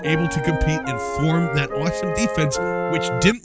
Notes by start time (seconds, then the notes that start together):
0.00 A#3 C#4 A#4 G5
0.41 C4 D#4
0.83 C#4 F4 G#4 F5
1.27 G4 A#4
1.68 G#3 G#4 C5 D#5
2.52 F3 A4 F5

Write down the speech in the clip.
able to compete and form that awesome defense, which didn't